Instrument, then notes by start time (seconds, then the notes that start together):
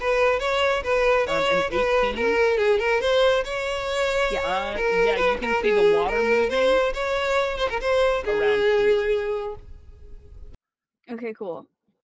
violin
0.00 B4
0.39 C#5
0.83 B4
1.26 C#5
1.70 B4
2.16 A#4
2.57 G#4
2.79 A#4
3.00 C5
3.44 C#5
4.75 A#4
5.15 B4
5.42 A#4
5.62 G#4
6.08 A#4
6.49 C5
6.93 C#5
7.58 C5
7.69 A#4
7.80 C5
8.24 G#4